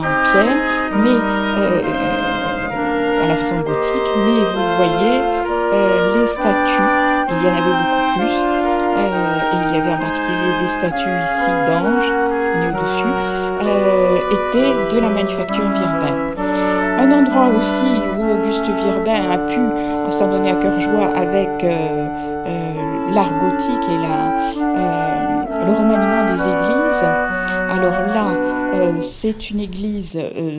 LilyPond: <<
  \new Staff \with { instrumentName = "flute" } { \time 4/4 \tempo 4 = 66 dis''2 f''2 | dis''4 f''4 d''4 g''4 | gis''8 g''8 f''4 g''4 gis''4 | f''4 fis''2 d''4 |
e''2 d''8 e''4.~ | e''4 fis''2.~ | fis''4 a''4. g''8 fis''4 | e''4 d''4 cis''4 b'4 | }
  \new Staff \with { instrumentName = "oboe" } { \time 4/4 g'8 gis'8 ais'4 c''4 ais'4 | c''2 ais'4 d''4 | c''4. ais'4. c''4 | gis'4 fis'8 gis'8 ais'4 b'4~ |
b'4 e'4 a'4 b'4 | a'1~ | a'1~ | a'8 g'8 fis'2. | }
  \new Staff \with { instrumentName = "clarinet" } { \time 4/4 dis'2. d'4 | g'4 f'2 d'4 | dis'4 f'4 dis'2 | cis'2 fis'2 |
g'4 cis'4 d'2 | cis'4 d'2.~ | d'4 e'8 d'8 e'4 d'4 | cis'4. b4 ais8 d'4 | }
  \new Staff \with { instrumentName = "bassoon" } { \time 4/4 c'4 g4 gis4 ais4~ | ais4 a4 ais4 b4 | c'4 d'4 dis'4 gis4 | cis'8 b8 ais4 fis4 b4 |
e8 fis8 g8 e8 fis4 g4 | a4 d2.~ | d4 cis'2 d'4 | a4 b4 fis4 b,4 | }
>>